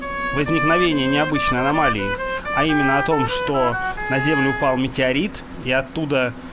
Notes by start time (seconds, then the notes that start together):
0.00 C#5
0.44 D5
0.90 C5
1.33 D5
1.55 C5
1.73 D5
1.97 B4
2.17 C5
2.44 D5
2.67 G4
3.10 A4
3.28 B4
3.52 E4
3.71 F#4
3.96 G#4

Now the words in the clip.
возникновения необычной аномалии, а именно о том, что на Землю упал метеорит, и оттуда